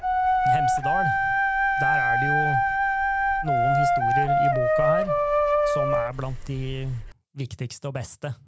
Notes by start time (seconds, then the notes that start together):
0.00 F#5
0.82 G5
3.45 F5
3.99 G5
4.26 F5
4.52 D#5
5.06 D5